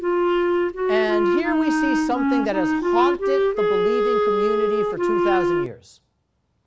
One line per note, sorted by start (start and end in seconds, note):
0.00 0.71 F4
0.73 1.07 F#4
1.07 1.41 F4
1.41 2.10 D#4
2.10 2.46 C#4
2.51 2.81 D#4
2.81 3.16 F4
3.18 3.54 G4
3.54 4.95 G#4
4.96 5.66 F4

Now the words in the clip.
And here we see something that has haunted the believing community for 2,000 years.